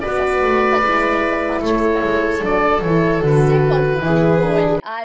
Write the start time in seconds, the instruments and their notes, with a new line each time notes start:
0.00 double bass B3, horn F#4, viola B4, oboe D5
0.42 double bass A3
0.81 double bass G#3, horn E4
1.60 double bass A3, viola A4, oboe C#5
2.03 double bass G#3
2.41 double bass F#3, horn D4, oboe D5
2.81 double bass E3, horn E4, oboe C#5
3.21 double bass D3, horn F#4, oboe B4
4.00 double bass E3, horn E4, viola G#4
4.42 horn D4